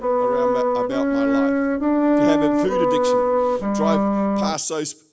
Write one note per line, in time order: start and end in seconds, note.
0.00 0.88 B3
0.88 1.79 C#4
1.79 2.68 D4
2.68 3.59 B3
3.60 4.51 G3